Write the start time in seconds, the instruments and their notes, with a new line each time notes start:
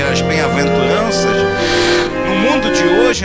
0.00 cello A#3, viola A#4, violin D5 F5
0.54 viola G#4
1.04 cello B3, viola G4, violin G5
1.57 viola F4
2.09 cello C4, viola D#4, violin C5 G#5
2.62 cello D4, viola F4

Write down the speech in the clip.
as bem-aventuranças, no mundo de hoje,